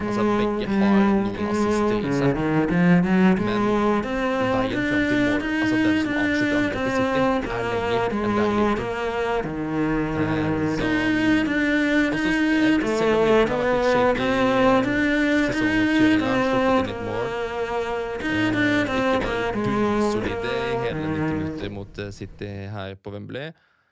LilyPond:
\new Staff \with { instrumentName = "cello" } { \time 4/4 \tempo 4 = 89 gis4 g4 gis4 cis8 dis8 | f8 fis8 gis4 c'4 d'4 | dis'4 d'4 c'4 ais4 | gis4 ais4 dis2 |
dis'4 d'4 dis'4 a4 | b4 c'4 d'4 dis'4 | c'4 ais2 dis'8 d'8 | c'8 ais8 gis4 ais4 dis4 | }